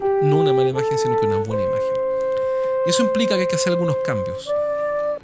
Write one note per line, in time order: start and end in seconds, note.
0.00 0.73 G4
0.73 1.47 A4
1.49 4.46 C5
4.46 5.18 D5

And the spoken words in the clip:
no una mala imagen, sino que una buena imagen. Y eso implica que hay que hacer algunos cambios.